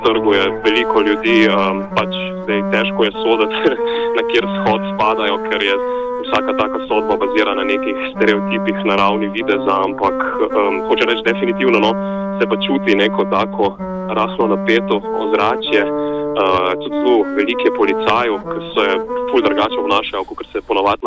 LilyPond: \new Staff \with { instrumentName = "bassoon" } { \time 4/4 \tempo 4 = 96 a,4 a4 g4 fis4 | g4 a4 ais4 g4 | a4 b4 c'4 a8 b8 | c'4 g2 c4 |
c'8 b16 c'16 a4 g2~ | g2 fis4 g4 | a4 d2 d'8 cis'8 | b8 a8 gis8 e8 a8 b8 d'8 b8 | }